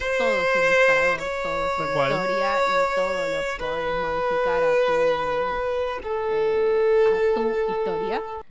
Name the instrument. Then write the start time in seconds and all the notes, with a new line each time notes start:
violin
0.00 C5
1.18 C#5
3.59 B4
6.02 A4